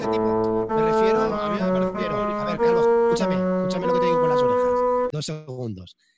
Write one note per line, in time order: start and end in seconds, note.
0.01 0.65 A2
0.68 1.29 A3
1.29 1.58 G#3
1.58 1.90 F#3
1.93 2.57 G#3
2.57 3.18 A#3
3.18 3.81 F#3
3.81 5.09 B3